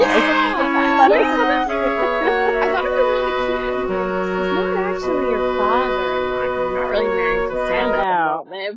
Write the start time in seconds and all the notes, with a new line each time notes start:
0.00 G#3 D#4 C5 G#5
0.53 C#4 E4 C#5
0.82 A5
1.10 C4 D#4 D#5 G#5
1.41 F#5
1.65 C#4 G#4 C#5 E5
1.96 B3
2.22 A#3 F#4 F#5
2.52 E5
2.75 B3 B4 D#5
3.35 B2
3.87 F#3 A#4 C#5
5.00 B2 B4 D#5
6.39 B3
6.94 A#3 C#5
7.48 B3 B4 D#5
7.75 A#4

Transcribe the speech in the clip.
Yeah! like. I thought When it he was so cute. I thought it was really cute. I'm like, he's not actually your father-in-law because you're not really married to Sam at the moment.